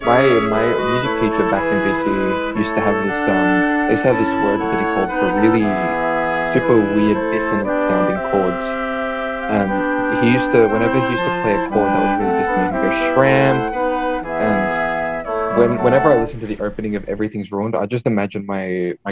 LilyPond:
<<
  \new Staff \with { instrumentName = "flute" } { \time 4/4 \tempo 4 = 118 e''4. dis''8 cis''4 b'4~ | b'4 cis''4 fis''2 | a''4 fis''2 e''4~ | e''4 b'4 c''4 d''4 |
e''2~ e''8 f''8 g''4~ | g''2 a''4 g''4 | fis''4 e''4 fis''2 | e''2 cis''4 fis''4 | }
  \new Staff \with { instrumentName = "oboe" } { \time 4/4 cis''4 b'4. a'8 gis'4 | b'4 a'2.~ | a'4 cis''4 b'8 a'8 gis'4~ | gis'2 a'4 g'4~ |
g'1~ | g'4 c''2 b'4 | a'4 g'4 c''4 b'4 | gis'2 e'4 a'4 | }
  \new Staff \with { instrumentName = "clarinet" } { \time 4/4 gis'4. fis'8 e'2~ | e'2 d'2 | e'2 dis'4 b4~ | b4 e'2 d'4 |
c'2. d'4~ | d'4 e'4 f'8 e'8 d'4 | c'8 d'8 e'2 dis'4 | b2 a2 | }
  \new Staff \with { instrumentName = "bassoon" } { \time 4/4 cis'4 gis4 a4 e4 | gis4 a4 d'2 | cis'4 a4 b4 e4~ | e2 a4 b4 |
c'2. b4~ | b4 c'4 f4 g4 | a8 b8 c'8 b8 a4 b4 | e2 a8 g8 fis8 d8 | }
>>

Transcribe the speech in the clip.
my my music teacher back in VCE used to have this um they used to have this word that he called for really super weird dissonant sounding chords. And he used to whenever he used to play a chord that was really dissonant, he'd go shram. And when whenever I listen to the opening of Everything's Ruined, I just imagine my my